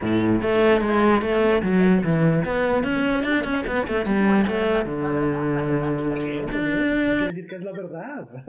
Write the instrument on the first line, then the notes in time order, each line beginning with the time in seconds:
cello
0.01 A2
0.42 A3
0.81 G#3
1.21 A3
1.62 F#3
2.03 E3
2.45 B3
2.83 C#4
3.23 D4
3.44 C#4
3.66 B3
3.87 A3
4.05 G3
4.47 A3
4.85 D3
6.51 D4